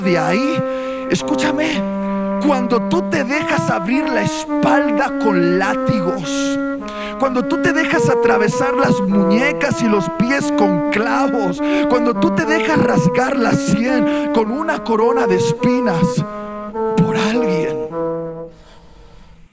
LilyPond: \new Staff \with { instrumentName = "bassoon" } { \time 4/4 \tempo 4 = 104 c'2 c4 g4~ | g4.~ g16 e'4 dis'4 d'16~ | d'8. cis'4 c'4 cis'4 gis16~ | gis8. cis'4 ais4 b4 e16~ |
e8. e'4~ e'16 d'4 cis'4 | d'4 g8 a8 b4 cis'4 | d'4 gis4 ais4 b4 | gis4 a4 dis4 e4 | }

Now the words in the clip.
de ahí. Escúchame, cuando tú te dejas abrir la espalda con látigos, cuando tú te dejas atravesar las muñecas y los pies con clavos, cuando tú te dejas rasgar la sien con una corona de espinas por alguien,